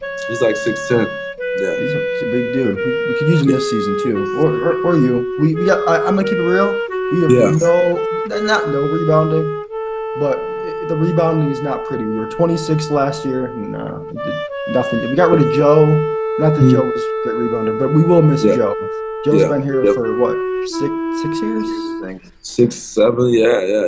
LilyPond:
\new Staff \with { instrumentName = "clarinet" } { \time 4/4 \tempo 4 = 87 cis''2 b'2 | ais'4 gis'4 fis'2 | gis'4 ais'4 fis'4 b'8 a'8 | gis'2 a'2~ |
a'1~ | a'8 d''8 cis''4 a'2~ | a'1~ | a'8 g'8 fis'4 e'2 | }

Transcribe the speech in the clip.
he's like six ten. Yeah. He's a, he's a big dude. We, we could use him this season too, or or, or you. We we got. I, I'm gonna keep it real. We have Yeah. no, not no rebounding, but the rebounding is not pretty. We were 26 last year, and did nothing. We got rid of Joe. Not that Mhm. Joe was a great rebounder, but we will miss Yeah. Joe. Joe's Yeah. been here Yep. for what six six years? Years, I think. Six, seven, yeah, yeah.